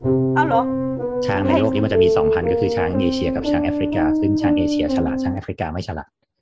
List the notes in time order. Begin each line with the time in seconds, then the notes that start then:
0.03 C3
0.50 C4
0.99 B3
1.42 C4
1.92 A3
2.42 A#3
2.92 C4
3.44 D4
3.92 D#4
4.40 D4
4.87 C4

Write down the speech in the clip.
อ้าวเหรอช้างในโลกนี้มันจะมีสองพันธุ์ก็คือช้างเอเชียกับช้างแอฟริกา ซึ่งช้างเอเชียฉลาดช้างแอฟริกาไม่ฉลาด